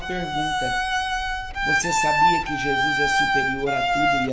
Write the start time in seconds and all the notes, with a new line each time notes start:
0.00 F#5
1.53 G5
1.83 A5
2.45 G5
3.65 F5